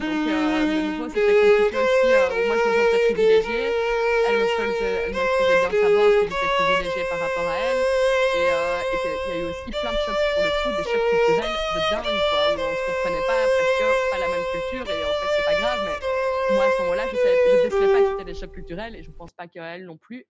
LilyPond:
\new Staff \with { instrumentName = "violin" } { \time 4/4 \tempo 4 = 105 dis'2 gis'4 c''4 | ais'4. a'8 ais'2~ | ais'4 c''4 gis'4 cis''4 | c''1~ |
c''4 d''2 ais'4 | dis''4 d''4 c''2~ | c''2 d''2 | c''2 b'4 g'4 | }